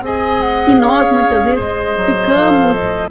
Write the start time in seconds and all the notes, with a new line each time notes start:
0.00 C4 G#4 D#5 G#5
0.41 F#5
0.77 C#4 C#5 F5
1.55 G#3 C5 D#5
1.96 F#3
2.34 F3 A4 F5
2.73 D#5